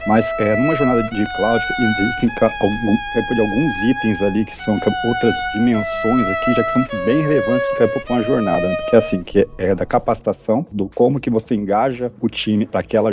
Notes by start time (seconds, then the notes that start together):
0.00 E5
1.11 F#5
2.27 G#5
4.58 F#5
5.73 E5
6.89 C#5
8.06 D#5